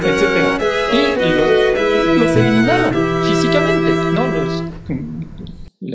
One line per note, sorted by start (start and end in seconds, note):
0.00 0.58 F#3
0.00 0.60 C#4
0.00 0.58 A#4
0.00 0.58 F#5
0.58 0.87 G#3
0.58 1.16 G#4
0.58 0.89 B4
0.58 1.17 E5
0.88 1.14 A#3
0.88 1.16 C#5
1.14 1.43 B3
1.14 1.74 F#4
1.14 2.62 B4
1.14 1.74 D#5
1.45 1.74 A3
1.74 2.03 G#3
1.74 2.63 E4
1.74 2.33 E5
2.03 2.32 E3
2.33 2.91 B2
2.33 2.92 F#5
2.63 2.92 D#4
2.63 2.92 A4
2.91 4.66 E3
2.91 4.68 E4
2.91 4.67 G4
2.91 4.66 E5